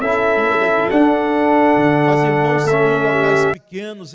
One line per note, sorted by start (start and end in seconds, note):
0.00 0.88 C#4
0.00 0.91 E4
0.00 3.09 A4
0.00 0.89 E5
0.90 1.76 D4
0.90 2.67 D4
0.90 2.66 F#5
1.76 2.64 D3
2.64 3.52 A3
2.64 3.54 E5
2.70 3.54 C#4
3.10 3.54 G4